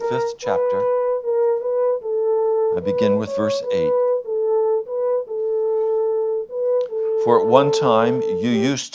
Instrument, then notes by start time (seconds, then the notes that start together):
horn
0.00 A#4
0.42 B4
1.23 A#4
1.60 B4
2.01 A4
2.82 B4
3.24 C#5
3.62 B4
4.25 A4
4.86 B4
5.27 A4
6.49 B4
6.88 A4
8.50 G4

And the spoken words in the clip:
fifth chapter, I begin with verse 8. For at one time you used